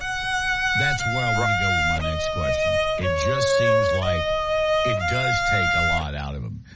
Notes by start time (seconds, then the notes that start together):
0.00 F#5
0.99 F5
2.01 D#5
3.02 C#5
4.01 D#5
5.00 F5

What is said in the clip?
That's where I want to go with my next question. It just seems like it does take a lot out of him.